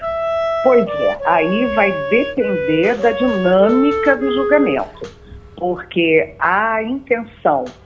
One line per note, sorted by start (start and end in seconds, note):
0.00 0.86 E5
0.86 1.16 D5
1.19 2.36 C#5
2.36 2.96 B4
2.98 3.58 C#5
3.58 4.18 A4
4.18 4.78 G#4